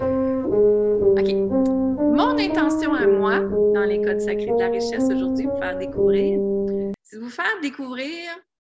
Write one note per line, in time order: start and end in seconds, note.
0.00 0.48 C4
0.50 1.00 G#3
1.00 1.49 G3
1.50 1.97 C4
1.97 2.47 D4
2.48 2.98 D#4
3.00 3.49 G3
3.50 4.47 G#3
4.47 4.97 A#3
4.97 5.44 C4
5.44 5.93 C#4
5.96 6.94 G3